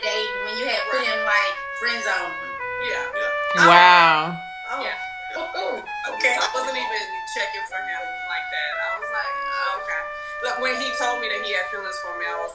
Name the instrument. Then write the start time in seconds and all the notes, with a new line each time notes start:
trumpet
0.01 B4
0.77 C#5
1.04 D5
1.55 C#5
2.59 B4
3.12 D5
3.63 E5
4.15 F#5
5.85 G#5
6.12 A5
7.70 F#5
8.71 E5
9.00 D5
9.23 C#5
9.77 D5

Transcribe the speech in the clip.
dating when you had put him like friend zone. Yeah. Yeah. Wow. Oh. Yeah. Oh, oh I okay. I wasn't oh. even checking for him like that. I was like, oh, okay. Look, when he told me that he had feelings for me, I was